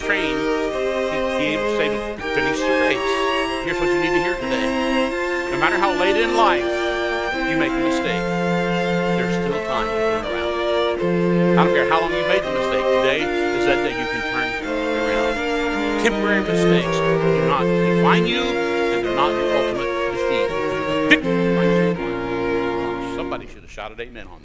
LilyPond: <<
  \new Staff \with { instrumentName = "violin" } { \time 4/4 \tempo 4 = 82 dis''2. g''8 gis''8 | ais''4 a''4 ais''4 a''4~ | a''4 g''4. f''4.~ | f''4 e''4 d''4 c''4~ |
c''8 d''8 dis''4 f''4 g''4 | f''2 dis''4 cis''8 c''8~ | c''4 f''4 dis''4 cis''8 c''8 | cis''4 c''4 ais'2 | }
  \new Staff \with { instrumentName = "violin" } { \time 4/4 ais'4 c''2 ais'8 c''8 | cis''8. c''2.~ c''16 | d''2 c''2~ | c''2 ais'4 a'4~ |
a'8 b'8 c''4 ais'2 | c''4 ais'4. a'8 ais'4 | a'4 ais'4 c''4 ais'4~ | ais'4 a'4 f'2 | }
  \new Staff \with { instrumentName = "viola" } { \time 4/4 g'2 gis'4 g'4~ | g'4 f'4 c'4 f'4~ | f'2 e'4 a'4~ | a'2 f'2~ |
f'4 g'4 f'4 dis'4~ | dis'4 d'4 dis'8 f'8 g'4 | f'1 | fis'8 dis'8 c'8 cis'16 dis'16 cis'2 | }
  \new Staff \with { instrumentName = "cello" } { \time 4/4 dis'4 c'4 gis4 dis'4 | e'4 f'4 e'4 f'8 e'8 | d'8 c'8 ais4 c'4 f4~ | f4 a4 ais4 f4 |
f'4 c'4 d'4 dis'4 | a4 ais8 gis8 g8 f8 e4 | f4 cis'4 a4 ais4 | dis4 f4 ais,2 | }
>>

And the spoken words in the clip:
train, he, he was able to finish the race. And here's what you need to hear today. No matter how late in life you make a mistake, there's still time to turn around. I don't care how long you made the mistake, today is that day you can turn around. Temporary mistakes do not define you, and they're not your ultimate defeat because of the victory Christ has won for us. Somebody should have shouted amen on